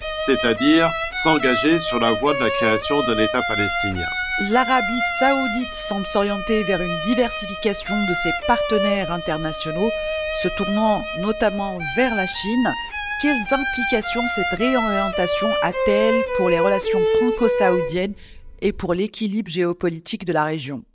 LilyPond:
\new Staff \with { instrumentName = "violin" } { \time 4/4 \tempo 4 = 107 dis''4 e''4 fis''8 e''8 dis''4 | cis''4 dis''4 f''4 fis''4 | f''2 dis''2~ | dis''2 f''4 d''4 |
dis''1~ | dis''4 g''4 ais''4 gis''4 | g''4 f''4 e''4 d''4 | c''4 b'4 a'4 b'4 | }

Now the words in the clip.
c'est-à-dire s'engager sur la voie de la création d'un État palestinien. L'Arabie saoudite semble s'orienter vers une diversification de ses partenaires internationaux, se tournant notamment vers la Chine. Quelles implications cette réorientation a-t-elle pour les relations franco-saoudiennes et pour l'équilibre géopolitique de la région?